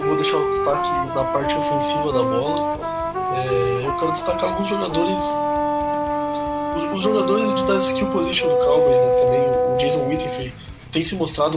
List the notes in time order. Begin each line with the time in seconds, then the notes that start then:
0.00 G4
0.72 F4
1.07 E4
1.41 D4
2.08 C4
2.43 D4
2.80 E4
3.14 F#4
3.46 G4
3.85 F4
4.19 E4
4.91 D4
6.98 C4
8.36 B3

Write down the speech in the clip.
vou deixar o destaque na parte ofensiva da bola. É, eu quero destacar alguns jogadores. Os, os jogadores de, da skill position do Cowboys, né? Também o, Jason Witten tem se mostrado